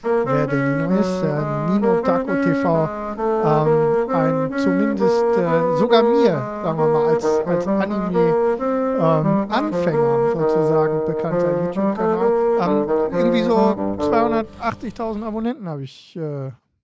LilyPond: \new Staff \with { instrumentName = "bassoon" } { \time 4/4 \tempo 4 = 133 ais8 c'8 cis'4 fis4 gis4 | ais8 c'8 cis'4 gis4 a4 | ais4 c'4 cis'4 ais4 | b4 ais4 gis4 ais4 |
dis8 f8 g8 gis8 ais4 c'4~ | c'8 g8 gis8 f8 ais4 dis4~ | dis4 f4 g8 a8 ais4 | d8 dis8 f4 g8 g,8 d4 | }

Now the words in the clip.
wer der Nino ist, äh, Nino Taco TV, ähm, ein zumindest äh, sogar mir, sagen wir mal, als, als Anime- ähm, Anfänger sozusagen bekannter YouTube-Kanal. Ähm, irgendwie so 280.000 Abonnenten habe ich äh,